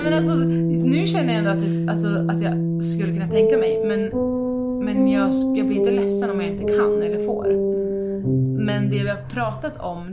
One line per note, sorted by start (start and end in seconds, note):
0.00 3.29 E3
3.29 4.11 A3
4.12 4.94 B3
4.94 5.75 C4
5.75 6.57 G3
6.61 7.41 G#3
7.41 8.23 G3
8.23 9.06 C3